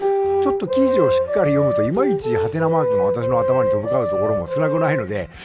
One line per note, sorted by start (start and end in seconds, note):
0.00 0.64 G4
0.66 1.27 C5
1.27 1.91 D5
1.94 2.22 G4
2.22 2.54 A4
2.56 3.19 B4
3.19 3.82 C5
3.82 4.46 D5
4.47 5.08 C5